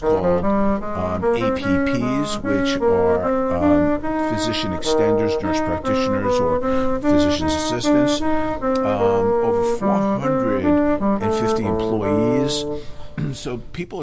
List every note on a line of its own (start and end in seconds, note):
0.01 0.21 D#3
0.21 0.41 F3
0.41 0.80 G3
0.80 1.20 G#3
1.20 1.39 A#3
1.39 1.59 C4
1.59 1.99 C#4
1.99 2.39 G#3
2.43 2.79 C#4
2.79 3.19 A#3
3.21 3.59 C4
3.59 3.99 D4
4.02 4.82 D#4
4.83 5.42 D#3
5.42 5.82 D#4
5.82 6.21 C4
6.21 6.60 B3
6.60 7.00 C4
7.01 7.39 D4
7.39 7.79 D#4
7.82 8.19 D4
8.19 8.59 D#4
8.60 8.97 C4
8.97 9.77 A#3
9.80 10.20 G3
10.21 10.61 C4
10.61 10.99 D4
10.99 11.19 G3
11.19 11.59 A3
11.62 12.00 A2
12.00 12.80 D3